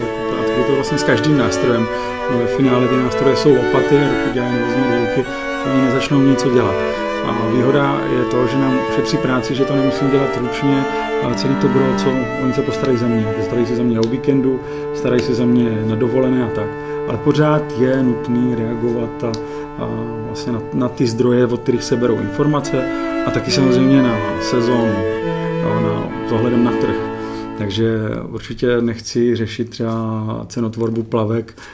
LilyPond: <<
  \new Staff \with { instrumentName = "violin" } { \time 4/4 \tempo 4 = 69 cis''4 d''2 e''4 | fis''4 g''4 fis''8 e''8 d''4~ | d''4 cis''2 d''8 e''8 | f''4 e''2. |
fis''1~ | fis''1~ | fis''2 e''4 d''4 | cis''4 b'4 a'2 | }
  \new Staff \with { instrumentName = "violin" } { \time 4/4 a'2 b'4 cis''8 b'8 | a'4 b'4 cis''4 b'4~ | b'4 a'2 g'4 | a'4 ais'4 a'2~ |
a'1~ | a'1~ | a'2.~ a'8 b'8~ | b'8 a'4 gis'8 e'2 | }
  \new Staff \with { instrumentName = "viola" } { \time 4/4 e'4 fis'4. g'4 a'8 | fis'8 e'8 d'4 cis'4 fis'4 | e'2. d'4~ | d'2. cis'4 |
d'1~ | d'1~ | d'2 e'4 fis'8 e'8~ | e'2 cis'2 | }
  \new Staff \with { instrumentName = "cello" } { \time 4/4 a4 d'8 cis'8 b4 a4 | d'8 cis'8 b4 ais4 b8 a8 | gis4 a2 ais4 | a4 g4 a2 |
d1~ | d1~ | d4 d'4 cis'4 fis8 gis8 | a4 e4 a,2 | }
>>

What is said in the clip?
Jako, a tak je to vlastně s každým nástrojem. Ve finále ty nástroje jsou lopaty a dokud já je nevezmu do ruky, tak oni nezačnou něco dělat. A výhoda je to, že nám šetří práci, že to nemusím dělat ručně a celý to gro, co oni se postarají za mě. Postarají se za mě o víkendu, starají se za mě na dovolené a tak. Ale pořád je nutný reagovat a, a vlastně na, na ty zdroje, od kterých se berou informace a taky samozřejmě na sezónu jo, na, s ohledem na trh. Takže určitě nechci řešit třeba cenotvorbu plavek,